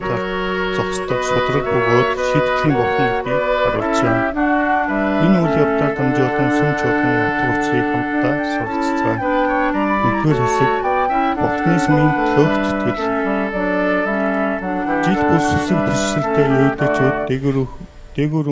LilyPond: <<
  \new Staff \with { instrumentName = "flute" } { \time 4/4 \tempo 4 = 111 cis''2 dis''4 e''4 | dis''4 fis''4 d''4 e''4 | fis''4 e''2 fis''4~ | fis''2.~ fis''8 g''8 |
a''4 g''4 ais''16 b''8 ais''16 a''4 | g''4 fis''2 e''4~ | e''4 d''4 e''4 fis''4~ | fis''4 e''2 d''4 | }
  \new Staff \with { instrumentName = "oboe" } { \time 4/4 ais'2 b'4 cis''4 | b'4 cis''4 b'4 a'8 g'8 | fis'4 b'4 a'2~ | a'1~ |
a'4 b'8 cis''8 d''4 cis''4 | d''8 e''8 a'4 b'2 | a'2.~ a'8 g'8 | a'8 fis'8 b'4 a'8 g'8 fis'4 | }
  \new Staff \with { instrumentName = "clarinet" } { \time 4/4 fis'1~ | fis'2. e'4 | d'2 cis'4 d'4~ | d'1 |
e'4 d'4. e'8 fis'4~ | fis'8 e'8 d'2. | cis'4 d'4 cis'4 d'4~ | d'2 cis'4 a4 | }
  \new Staff \with { instrumentName = "bassoon" } { \time 4/4 fis2 b4 ais4 | b4 ais4 b4 cis'4 | d'4 g4 a4 d4~ | d2. d'4 |
cis'4 b4 g4 a4 | b8 cis'8 d'8 cis'8 b8 a8 g4 | a8 g8 fis4 g4 fis8 e8 | d4 g4 a4 d4 | }
>>